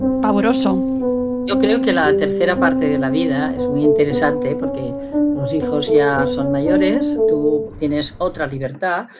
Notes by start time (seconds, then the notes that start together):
0.00 C4
1.00 B3
1.51 C4
2.03 G3
2.55 C4
3.56 B3
3.81 A3
4.10 B3
4.61 C#4
5.12 D4
5.35 C#4
5.60 B3
5.86 A3
6.16 B3
6.39 C#4
6.65 D4
7.16 A3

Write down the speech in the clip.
pavoroso. Yo creo que la tercera parte de la vida es muy interesante porque los hijos ya son mayores, tú tienes otra libertad.